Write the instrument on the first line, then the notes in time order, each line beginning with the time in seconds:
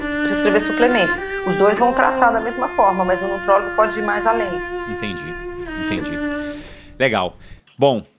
cello
0.00 D4
0.59 D#4
0.87 F4
1.17 G4
1.79 C4
2.37 F4
5.66 D#4
6.00 D4